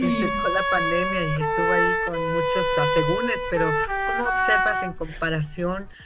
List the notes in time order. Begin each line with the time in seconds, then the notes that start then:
0.00 C#5
1.39 A4
2.12 B4
3.54 A4
3.87 G4
4.23 F#4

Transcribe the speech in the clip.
Les tocó la pandemia y estuvo ahí con muchos asegúnes, pero ¿cómo observas en comparación